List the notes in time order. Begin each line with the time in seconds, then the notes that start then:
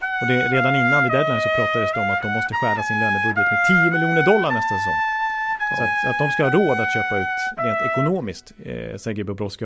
0.00 F#5
0.54 F5
1.09 D#5
1.93 F5
2.21 F#5
2.51 A#5
2.78 G#5
3.35 F5
3.91 F#5
4.49 A5
5.59 G#5
6.43 F#5
7.57 E5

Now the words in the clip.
Och det, redan innan vid deadline så pratades det om att de måste skära sin lönebudget med 10 miljoner dollar nästa säsong. Så att, att de ska ha råd att köpa ut rent ekonomiskt, eh, Sergej Bobrovsky